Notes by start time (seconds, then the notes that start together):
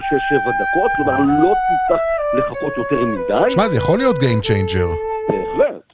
0.00 G5
1.26 F#5
1.88 E5
2.18 D5
2.53 C#5
3.15 B4
4.44 A4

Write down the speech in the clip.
שש-שבע דקות, כלומר לא תצטרך לחכות יותר מדי. שמע, זה יכול להיות Game Changer. בהחלט,